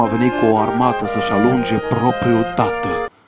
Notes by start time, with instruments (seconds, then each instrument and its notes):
0.00 bassoon C4, clarinet D#4, oboe C5, flute G#5
0.25 bassoon D4, clarinet F4
0.52 bassoon D#4, clarinet G4, oboe A#4, flute G5
0.79 bassoon G#3, clarinet G#4, oboe C5
1.03 clarinet A#4, oboe D5, flute F5
1.32 bassoon G3
1.55 bassoon F3, oboe D#5, flute G5
1.81 bassoon D#3, flute G#5
2.06 bassoon G#3, clarinet C5, flute F5
2.34 bassoon F3
2.57 bassoon A#3, clarinet A#4, oboe D5
2.84 clarinet G#4